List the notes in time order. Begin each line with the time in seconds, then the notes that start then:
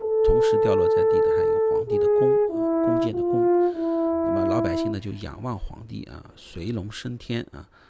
0.00 A4
1.87 G#4
2.48 E4
3.12 F4
3.73 E4